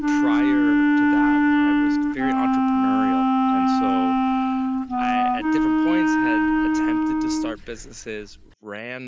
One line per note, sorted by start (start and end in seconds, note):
0.00 2.14 D4
2.16 4.84 C4
4.87 5.39 B3
5.39 7.53 D#4